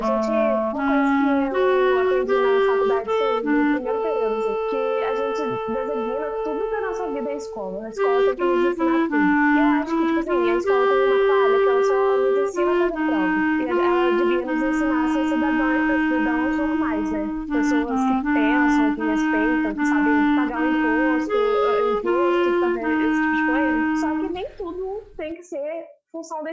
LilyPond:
\new Staff \with { instrumentName = "clarinet" } { \time 4/4 \tempo 4 = 79 a4 cis'4 fis'4 g'4 | a'8 d'8 a'2.~ | a'2~ a'8 g'8 f'8 e'8 | d'4 e'8 f'8 g'2~ |
g'8 f'8 dis'4 f'4 dis'4~ | dis'2. d'8 c'8 | d'4 dis'4 d'4 dis'4 | gis'4 f'4 dis'2 | }